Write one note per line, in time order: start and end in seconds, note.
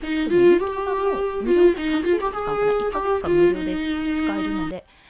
0.02 0.30 D#4
0.30 0.59 F4
0.59 1.46 G4
1.46 1.75 F4
1.77 2.04 D#4
2.04 2.18 F4
2.21 2.32 G4
2.32 2.91 G#4
2.92 3.21 G4
3.26 3.54 F4
3.54 4.71 D#4